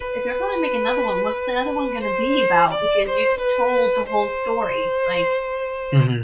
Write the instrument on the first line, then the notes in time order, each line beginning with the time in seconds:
violin
0.00 B4
2.00 C5
2.71 D5
3.06 C5
3.38 B4
4.05 C5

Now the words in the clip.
If you're gonna make another one, what's the other one gonna be about? Because you just told the whole story. Like, Mhm.